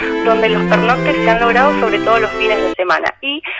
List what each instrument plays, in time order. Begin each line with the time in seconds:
0.00 cello A3, viola C4, violin E4 A4
0.23 cello G3
0.46 cello F3, violin F4
0.67 viola D4, violin B4
0.90 cello E3, viola E4, violin G4 C5
1.15 cello F3, violin A4
1.38 cello G3, viola D4, violin G4 B4
1.85 cello C3, viola E4, violin E5
2.10 viola G4
2.28 cello C4, viola F#4, violin A4
2.55 viola E4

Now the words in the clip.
donde los pernoctes se han logrado sobre todo los fines de semana y